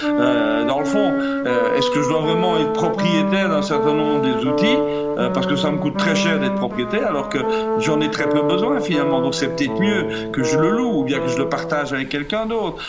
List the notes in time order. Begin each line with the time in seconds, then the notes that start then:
0.00 D4
0.74 C#4
1.46 B3
2.22 A3
2.95 G3
3.69 A3
4.43 D3
5.18 F#3
5.93 G3
6.69 G#3
7.40 A3
8.15 D3
8.89 E3
9.63 A2
10.37 D#3
11.10 E3